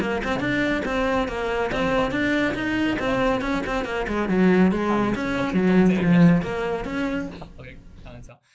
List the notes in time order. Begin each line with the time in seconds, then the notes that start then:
0.00 A#3
0.24 C4
0.39 D4
0.85 C4
1.27 A#3
1.72 C4
2.11 D4
2.54 D#4
2.99 C4
3.41 C#4
3.66 C4
3.84 A#3
4.07 G#3
4.28 F#3
4.71 G#3
5.15 C#4
5.53 F#3
6.01 F3
6.41 A#3
6.84 C#4